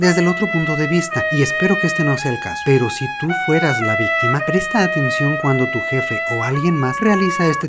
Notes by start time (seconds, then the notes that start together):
0.01 E5
1.10 D#5
2.17 G#5
3.28 F#5
3.81 E5
4.38 D#5
5.42 E5
6.53 C#5